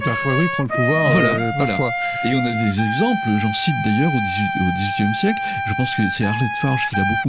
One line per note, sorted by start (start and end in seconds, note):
0.00 0.66 C#5
0.69 1.38 D#5
1.38 2.76 F5
2.76 6.20 G5
6.20 6.89 G#5
6.92 7.24 G5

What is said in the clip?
parfois, oui, prend le pouvoir. Voilà, euh, parfois. Et on a des exemples. J'en cite d'ailleurs au, 18, au XVIIIe siècle. Je pense que c'est Arlette Farge qui l'a beaucoup